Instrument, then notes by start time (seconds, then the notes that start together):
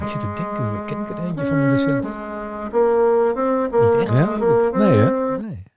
bassoon
0.00 G#3
1.35 C#4
2.03 G#3
2.72 A#3
3.35 C4
3.71 A#3
4.06 G#3
4.39 A#3
4.71 C4